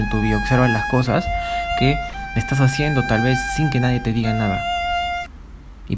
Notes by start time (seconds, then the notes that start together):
0.00 G#5
1.06 F5
2.13 G5
4.23 F5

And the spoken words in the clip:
en tu vida, observa las cosas que estás haciendo tal vez sin que nadie te diga nada. Y